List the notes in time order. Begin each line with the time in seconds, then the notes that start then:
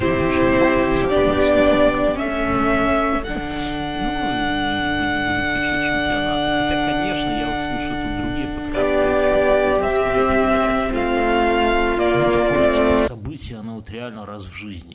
0.00 C4 E4 G4 C5
1.09 B3 D4 D5
2.14 A3 C#4 A4 E5
3.23 D3 D4 F#5
8.72 B3 G4 D5
9.80 C4 E5
10.91 A3 F4 F5
11.98 A#3 D5
12.53 A3 C4